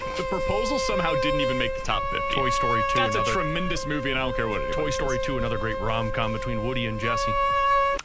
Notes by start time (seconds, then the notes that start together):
0.00 C5
1.88 C#5
3.75 C5
7.03 C#5